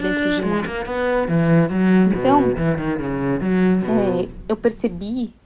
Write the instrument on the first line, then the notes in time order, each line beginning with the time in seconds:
cello
0.00 D4
0.42 G#3
0.66 A#3
0.85 B3
1.27 E3
1.69 F#3
2.14 B2
2.57 E3
2.78 D#3
2.99 C#3
3.40 F#3
3.81 B2